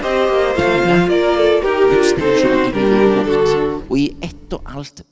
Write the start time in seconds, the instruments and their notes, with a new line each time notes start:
0.00 cello C4, viola G4, violin C5 D#5
0.28 cello A#3
0.55 cello A3, viola F4, violin F5
0.83 cello F3
1.07 cello A#3, violin A#4 D5
1.37 violin A4
1.62 cello D#4, viola G4, violin G4 A#4
1.89 cello D4, viola F4
2.18 cello C4, viola D#4, violin A4 C5
2.43 violin F#4
2.72 cello G3, viola D4, violin G4 A#4
3.24 cello D3, violin F#4 A4